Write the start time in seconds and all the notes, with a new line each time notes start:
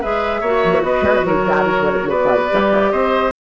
0.00 G#3 G#4 B4 E5
0.40 A#3 F#4 C#5
0.82 B3 B4 D#5
1.25 F#3 A#4 C#5
2.08 B3 B4 D5
2.49 G3 G4
2.91 C4 C5 D#5